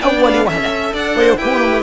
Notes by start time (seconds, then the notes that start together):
0.00 B3 D4 D5 G5
0.28 F5
0.46 C#4 A4 E5
0.93 D4 D5 F#5
1.16 C5
1.36 E4 G4 B4 G5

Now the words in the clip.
أول وهلة ويكون من